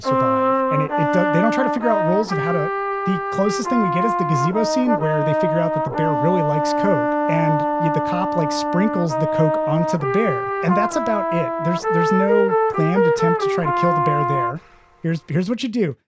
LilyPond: \new Staff \with { instrumentName = "trombone" } { \time 4/4 \tempo 4 = 132 c'2 d'2 | dis'4 g'2. | f'2 dis'8. d'16 dis'4~ | dis'4 d'2.~ |
d'1 | dis'2 g'4. f'8 | e'2 a'4 ais'8 a'8 | g'8 ais'8 a'8 g'8 f'2 | }